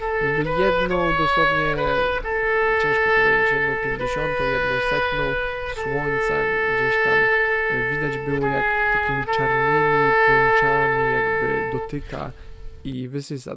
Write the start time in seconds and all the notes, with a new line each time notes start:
0.00 A4
0.45 B4
0.89 C#5
1.76 B4
2.23 A4
3.99 B4
5.76 A4
8.41 G#4
9.26 A4